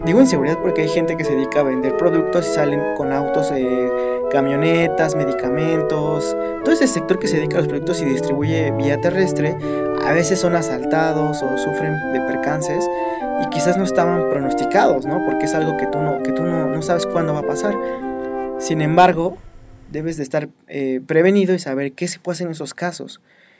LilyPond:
<<
  \new Staff \with { instrumentName = "flute" } { \time 4/4 \tempo 4 = 100 b'2 cis''4 dis''4 | e''8 gis''8 fis''4 dis''4 e''4 | fis''8 e''8 dis''4 e''4 cis''4 | b'8 cis''16 b'4~ b'16 a'2 |
d''4 e''4 fis''4 g''4~ | g''4 a''4 g''8 f''8 dis''4 | f''4 g''4. f''8 dis''4 | d''4 c''4 g'2 | }
  \new Staff \with { instrumentName = "horn" } { \time 4/4 gis'8 a'8 b'4 a'2 | b'4 cis''4 b'2 | cis''4 b'2 a'4~ | a'4 gis'4 e'4 fis'4 |
a'2. g'4 | c''2 d''4 c''4 | ais'8 gis'8 g'2.~ | g'8 f'4. e'2 | }
  \new Staff \with { instrumentName = "horn" } { \time 4/4 e'2. fis'4 | e'8 dis'8 cis'4 fis'4 gis'4 | fis'2 e'2 | fis'4 e'8 d'8 cis'4 d'4 |
fis'4 e'4 d'2 | e'4 f'8 e'8 d'4 g'4 | f'4 dis'4 d'4 c'4 | b4 c'2. | }
  \new Staff \with { instrumentName = "tuba" } { \time 4/4 e8 fis8 gis8 e8 a4 gis8 fis8 | gis4 ais4 b2 | ais4 b8 a8 gis4 a4 | d4 e4 a,4 d4 |
d'4 cis'4 d'4 b4 | c'4 f'4 b4 c'4 | d'4 dis'4 b4 c'4 | g4 a8 ais8 c'2 | }
>>